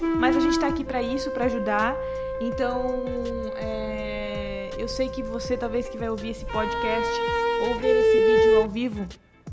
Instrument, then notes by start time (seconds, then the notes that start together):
violin
0.00 E4
0.84 C5
6.49 A#4
7.83 A4